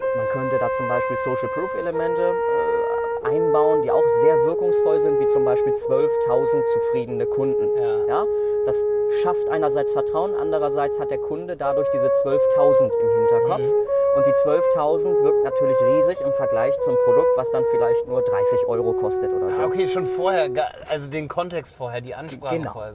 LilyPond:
\new Staff \with { instrumentName = "horn" } { \time 4/4 \tempo 4 = 93 c''2. ais'4~ | ais'4 a'4 ais'4 gis'4~ | gis'4 ais'2 gis'4~ | gis'1~ |
gis'2 cis''4 c''4 | ais'4 gis'8 cis''4 c''8 gis'4 | c''4 cis''4 b'4 ais'4 | b'4 fis'2. | }